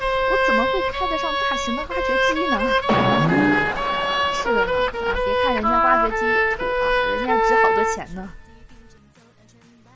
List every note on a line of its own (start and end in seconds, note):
0.00 0.92 C5
0.92 1.85 C#5
1.90 2.34 C5
2.34 2.58 C#5
2.58 2.81 C5
2.81 3.28 C#5
3.28 3.75 G#4
3.75 4.44 C#5
4.44 4.66 A#4
4.66 4.90 B4
4.93 5.14 A#4
5.14 5.61 B4
5.62 6.09 E4
6.09 6.56 A4
6.58 7.28 B4
7.28 7.98 A4